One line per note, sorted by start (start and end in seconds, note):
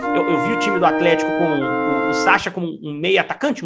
0.00 0.80 D4
0.00 0.80 F4
0.00 1.58 A#4
0.00 0.81 F5
0.80 1.58 D#4
0.80 2.38 D#4
0.80 1.60 G5
1.58 2.37 C4
1.58 2.38 A4
1.58 2.38 F5